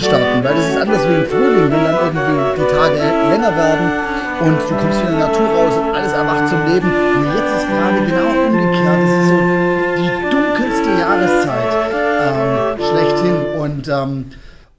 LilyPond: <<
  \new Staff \with { instrumentName = "clarinet" } { \time 4/4 \tempo 4 = 141 d''4 cis''4 b'4 a'4 | e''4 fis''8 e''8 d''4 e''4 | fis''2. e''4~ | e''2 fis''2 |
a''4 g''2. | a''1~ | a''4. g''8 f''4 e''4 | f''4 e''4 d''2 | }
  \new Staff \with { instrumentName = "saxophone" } { \time 4/4 fis'4 e'8 fis'8 g'4 fis'4 | ais'8 b'8 cis''4 b'4 a'4~ | a'2 b'2 | a'1 |
d''2 b'4 c''4~ | c''1 | d''4 a'4. b'8 cis''4 | d''4 cis''4 a'2 | }
  \new Staff \with { instrumentName = "viola" } { \time 4/4 a8 b8 cis'4 d'8 e'8 fis'4 | e'8 g'8 fis'2 e'4 | d'1 | cis'2 d'2 |
f'4 d'2 e'4 | f'1~ | f'4 e'4 f'4 a'4~ | a'4. g'8 f'2 | }
  \new Staff \with { instrumentName = "cello" } { \time 4/4 fis8 gis8 a4 b8 cis'8 d'4 | cis'8 b8 ais4 b4 cis'4 | d'4. cis'8 b8 a8 g4 | a2 d2 |
d'4 b4 g4 c'4 | f2. f'4 | d'4 cis'4 d'4 a4 | d'4 a4 d2 | }
>>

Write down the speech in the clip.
starten. Weil das ist anders wie im Frühling, wenn dann irgendwie die Tage länger werden und du kommst wieder in die Natur raus und alles erwacht zum Leben. Nee, jetzt ist gerade genau umgekehrt. Es ist so die dunkelste Jahreszeit ähm, schlechthin. Und ähm,